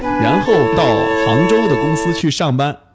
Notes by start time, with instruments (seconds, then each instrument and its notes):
0.00 tuba B3, clarinet D4, violin B4, flute G#5
0.44 tuba A3, clarinet E4, violin C#5, flute A5